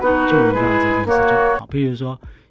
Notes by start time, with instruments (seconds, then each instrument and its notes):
0.00 bassoon B3, clarinet D#4, oboe F#4, flute B4
0.29 bassoon A#3
0.53 bassoon G#3, clarinet E4, oboe G#4
1.05 bassoon A#3, clarinet A#3, oboe F#4, flute C#5